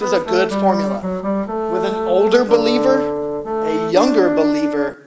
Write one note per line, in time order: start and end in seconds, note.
0.00 0.25 B3
0.26 0.49 A3
0.49 0.98 G3
1.02 1.22 F#3
1.22 1.46 G3
1.46 2.45 A3
2.46 3.44 D3
3.44 3.92 A3
3.92 4.90 D4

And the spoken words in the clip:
is a good formula with an older believer, a younger believer,